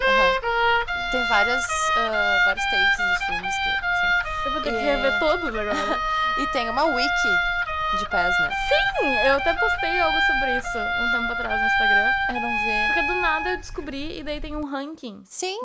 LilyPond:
\new Staff \with { instrumentName = "oboe" } { \time 4/4 \tempo 4 = 141 c''4 ais'4 f''2 | dis''4 f''4 g''4 f''8 g''16 gis''16 | g''4 f''4 dis''4 f''4~ | f''4 dis''2. |
f''2 dis''4 f''4 | g''4 gis''4 g''8 f''8 g''4~ | g''4 f''2 g''4~ | g''4 gis''2. | }